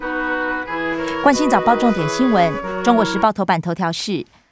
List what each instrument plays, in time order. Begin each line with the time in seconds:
0.00 bassoon B3, clarinet D#4, oboe F#4, flute B4
0.65 bassoon E3, clarinet E4, oboe G#4
0.97 oboe A#4, flute C#5
1.29 bassoon B3, clarinet F#4, oboe B4, flute D#5
1.61 bassoon D#3
1.94 bassoon E3, clarinet G#4, flute C#5
2.28 bassoon C#3
2.62 bassoon F#3, clarinet F#4, oboe A#4
2.93 clarinet E4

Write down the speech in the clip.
关心早报重点新闻，《中国时报》头版头条是